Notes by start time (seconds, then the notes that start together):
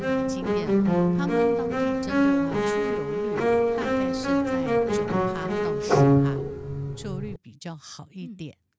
0.00 C4
0.45 G#3
0.66 G3
0.86 F3
1.28 A#3
1.71 C4
2.09 C#4
2.53 G#3
3.39 A#3
3.83 C4
4.23 C#4
4.45 C4
4.66 A#3
4.88 G#3
5.11 F#3
5.48 G#3
5.94 C#3